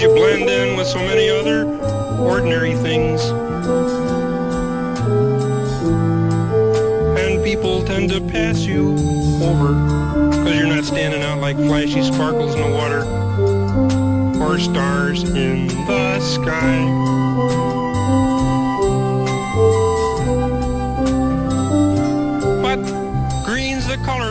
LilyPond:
\new Staff \with { instrumentName = "tuba" } { \time 4/4 \tempo 4 = 83 a8 b8 cis'8 a8 d'8 cis'8 b4 | ais4 b2 gis4 | e4 a2 f8 e8 | d2 d'4 cis'4 |
d'8 c'8 ais4. g8 c'4 | f2 b4 c'4 | b4 c'4 g4 a4 | b4 c'4 d'4 g4 | }